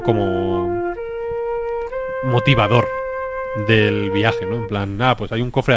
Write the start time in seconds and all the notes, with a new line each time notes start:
0.00 F4
0.95 A#4
1.90 C5
3.78 A#4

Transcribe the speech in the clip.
como motivador del viaje, ¿no? En plan, ah, pues hay un cofre